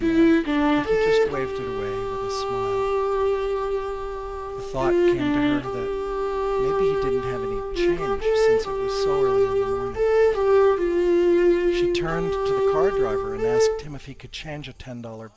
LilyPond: \new Staff \with { instrumentName = "viola" } { \time 4/4 \tempo 4 = 139 e'4 d'4 a'4 g'4~ | g'1~ | g'2. f'4 | d'4 g'2.~ |
g'2 f'8 g'8 a'4 | g'2. a'4 | g'4 f'2. | g'2. a'4 | }